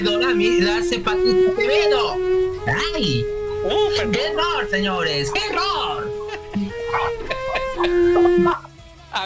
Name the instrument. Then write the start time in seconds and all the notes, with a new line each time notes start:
viola
0.00 F4
1.05 F#4
1.55 G#4
2.10 F#4
2.57 G#4
6.69 A#4
7.27 C5
7.76 F4